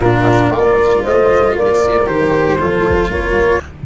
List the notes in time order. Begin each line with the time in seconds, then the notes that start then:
0.00 A#2 D4 F4 A#4
0.51 A#3 F4 A#4 D5
1.03 A3 C5 D#5
1.55 A#3 A#4 D5
2.06 D#3 G4 C5
2.58 F3 F4 A4
3.09 A#3 A#4 C#5